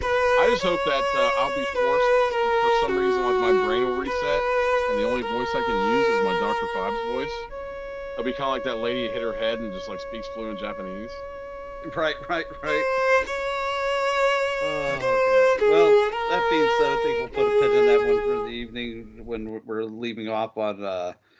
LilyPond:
\new Staff \with { instrumentName = "violin" } { \time 4/4 \tempo 4 = 104 b'4 cis''2 b'4 | ais'4 fis'2 b'4~ | b'4 ais'2.~ | ais'4 cis''2.~ |
cis''1~ | cis''2 c''4 cis''4~ | cis''2 c''4 gis'4 | ais'2 gis'2 | }